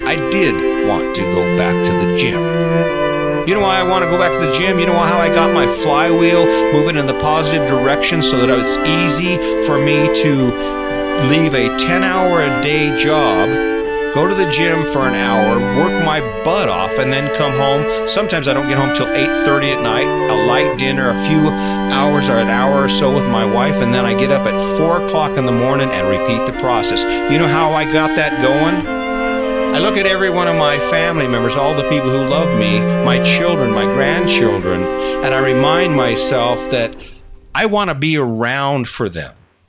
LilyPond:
<<
  \new Staff \with { instrumentName = "violin" } { \time 4/4 \tempo 4 = 52 c''2 d''4 e''4 | d''4 c''4 d''4 e''4 | c''4 d''4 e''8 f''8 g''4 | a''4 g''8 fis''8 e''2 |
fis''8 g''8 a''4 g''2 | d''2 dis''4 f''4 | g''4 f''8 dis''8 d''4 dis''4 | d''2 c''2 | }
  \new Staff \with { instrumentName = "violin" } { \time 4/4 g'4 a'4 b'4 c''4 | b'4 a'4 g'2 | a'4 g'2 a'4~ | a'4 b'4 cis''2 |
d''4. c''8 b'2~ | b'2 c''4 ais'4~ | ais'4 c''4 d''4 c''4~ | c''4 b'4 g'2 | }
  \new Staff \with { instrumentName = "viola" } { \time 4/4 e'4 f'2 g'4~ | g'8 f'8 e'4 d'4 c'8 d'8 | e'4 d'4 c'8 d'8 e'4 | d'2 a'2 |
d'8 e'8 fis'4 d'2 | g'2. f'4 | dis'8 d'8 c'4 g'2 | gis'4 g'8 f'8 dis'2 | }
  \new Staff \with { instrumentName = "cello" } { \time 4/4 c'4 f4 e8 d8 c4 | g4 a4 b4 c'4 | a4 b4 c'4 cis'4 | d'4 g4 a2 |
d'4 d4 g2~ | g2 c'4 d'4 | dis'4 a4 b4 c'4 | f4 g4 c'2 | }
>>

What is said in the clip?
I did want to go back to the gym. You know why I want to go back to the gym? You know how I got my flywheel moving in the positive direction so that it's easy for me to leave a 10 hour a day job go to the gym for an hour, work my butt off, and then come home. Sometimes I don't get home till 8:30 at night. A light dinner, a few hours or an hour or so with my wife, and then I get up at four o'clock in the morning and repeat the process. You know how I got that going? I look at every one of my family members, all the people who love me, my children, my grandchildren, and I remind myself that I want to be around for them.